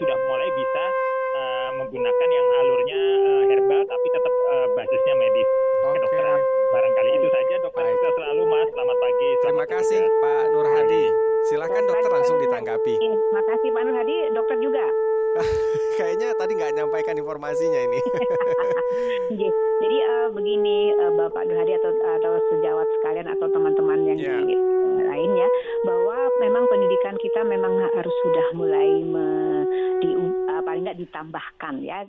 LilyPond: \new Staff \with { instrumentName = "horn" } { \time 4/4 \tempo 4 = 62 c''2 b'4 g'4 | b'4 c''2. | b'8 a'8 b'4 a'2 | b'4 a'2.~ |
a'2 b'2 | a'4 gis'4 a'2 | g'4 fis'4 b'8 ais'8 b'4 | ais'4 b'8 g'8 fis'2 | }